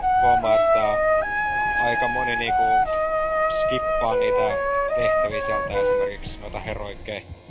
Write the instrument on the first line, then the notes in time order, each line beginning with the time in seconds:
flute
0.00 F#5
0.42 E5
0.82 D#5
1.21 G#5
2.45 F#5
2.84 D#5
4.09 B4
4.48 C#5
4.88 D#5
5.30 C#5
5.71 B4